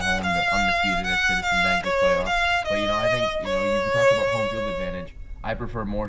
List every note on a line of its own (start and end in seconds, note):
0.00 0.20 F#5
0.23 1.03 F5
1.03 1.42 F#5
1.42 1.82 F5
1.83 2.24 C#5
2.26 2.64 F5
2.64 3.44 D#5
3.44 5.05 C#5